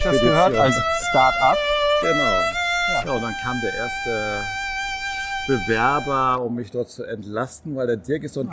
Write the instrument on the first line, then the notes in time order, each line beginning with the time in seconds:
violin
0.00 D5
0.53 E5
1.01 F5
1.52 D5
2.03 E5
2.52 F5
3.06 G5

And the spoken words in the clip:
sich Spedition. Das gehört als Start-up. Genau. Ja. ja, und dann kam der erste Bewerber, um mich dort zu entlasten, weil der Dirk ist so ein ja.